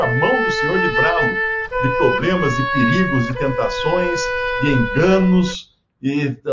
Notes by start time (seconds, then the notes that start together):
0.01 A4
1.71 B4
2.21 C#5
3.34 B4